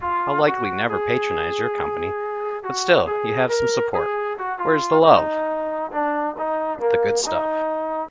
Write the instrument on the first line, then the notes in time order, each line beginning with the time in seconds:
trombone
0.01 F4
0.47 F#4
0.88 G#4
2.63 F#4
3.06 G#4
3.48 A#4
3.93 G#4
4.38 F#4
4.58 F4
5.03 D#4
5.91 D4
6.37 D#4
6.79 A#3
7.26 D#4